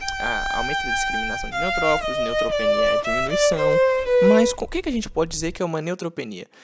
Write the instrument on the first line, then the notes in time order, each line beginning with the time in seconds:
violin
0.00 G5
1.51 F5
2.01 D#5
2.51 D5
3.03 E5
3.30 D5
3.57 C5
4.05 B4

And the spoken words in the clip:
a, aumento da discriminação de neutrófilos, neutropenia é diminuição, mas o que, que a gente pode dizer que é uma neutropenia?